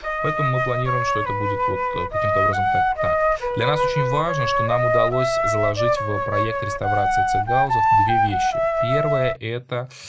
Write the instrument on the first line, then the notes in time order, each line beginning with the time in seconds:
flute
0.03 D#5
0.85 C#5
1.25 B4
2.11 D#5
2.52 F#5
2.95 D#5
3.40 B4
4.26 C#5
4.68 D#5
5.10 E5
5.76 D5
5.95 C#5
6.81 F#5
7.46 G5
7.68 A5
8.07 G5
8.29 F#5
8.51 E5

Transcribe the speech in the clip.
Поэтому мы планируем, что это будет вот э, каким-то образом так. так. Для нас очень важно, что нам удалось заложить в проект реставрации цегаузов две вещи. Первое– это